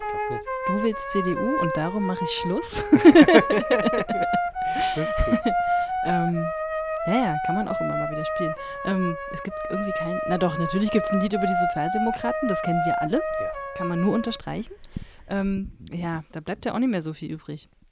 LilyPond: \new Staff \with { instrumentName = "flute" } { \time 4/4 \tempo 4 = 133 gis'4 c''4 cis''4 c''4 | ais'2 gis'4 cis''4 | dis''4 f''4 fis''4 dis''4 | f''4 fis''4 dis''4. e''8 |
fis''4 e''4 dis''4 cis''4~ | cis''4 dis''2 cis''4 | dis''4 f''4 fis''4 dis''4 | f''4 dis''4 cis''2 | }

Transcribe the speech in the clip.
glaub nicht. Du willst CDU und darum mache ich Schluss. Das ist gut. ähm, ja, ja, kann man auch immer mal wieder spielen. Ähm, es gibt irgendwie kein. Na doch, natürlich gibt es ein Lied über die Sozialdemokraten, das kennen wir alle. Ja. Kann man nur unterstreichen. Ähm, ja, da bleibt ja auch nicht mehr so viel übrig.